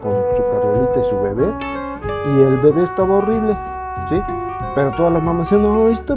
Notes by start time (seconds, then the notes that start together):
0.00 B3
1.35 C#4
2.01 G#4
2.69 F#4